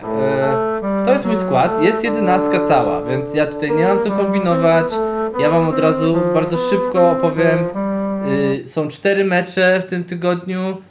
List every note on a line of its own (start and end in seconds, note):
0.02 0.40 A2
0.40 0.81 A3
0.81 1.22 G3
1.22 1.63 F#3
1.65 2.02 A3
2.02 3.65 D3
3.67 4.07 A#3
4.07 4.47 G3
4.48 4.69 C4
4.69 4.89 B3
4.89 5.30 A3
5.32 5.69 B3
5.69 6.10 C4
6.12 6.52 F3
6.52 6.92 B3
6.93 7.34 C4
7.35 7.73 F3
7.73 8.55 G3